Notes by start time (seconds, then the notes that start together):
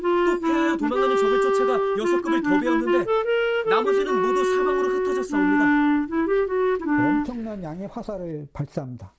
0.00 F4
0.39 E4
0.78 D4
0.93 G4
2.00 F4
2.23 E4
2.41 D4
2.63 E4
2.83 F4
3.04 A4
3.24 A#4
3.64 A4
3.84 G4
4.05 F#4
5.28 D4
6.08 E4
6.26 G4
6.47 F#4
6.79 D4 E4